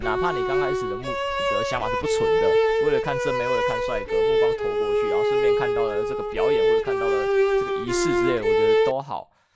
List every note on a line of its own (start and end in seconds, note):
0.01 1.03 F#4
1.03 1.79 C#5
1.81 2.03 B4
2.03 3.03 A4
3.03 4.05 B4
4.08 4.58 A4
4.58 6.35 G#4
6.35 6.85 A4
6.85 7.86 G4
7.87 8.37 F4
8.42 8.91 A4